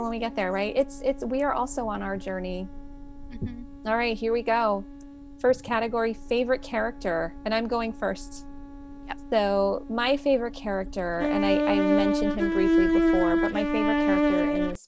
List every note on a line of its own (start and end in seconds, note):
0.00 11.18 C#4
11.19 12.37 D4
12.39 13.53 E4
13.53 14.71 D4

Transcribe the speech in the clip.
when we get there, right? It's it's we are also on our journey. hmm All right, here we go. First category, favorite character. And I'm going first. Yep. So my favorite character, and I, I mentioned him briefly before, but my favorite character in this